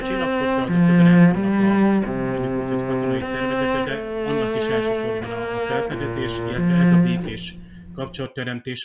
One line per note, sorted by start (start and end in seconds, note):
0.00 0.67 C4
0.68 1.35 F3
1.35 2.02 G3
2.05 3.21 C3
3.21 3.88 C4
3.88 5.22 A3
5.23 5.91 A#3
5.93 6.56 A#2
6.56 7.23 F3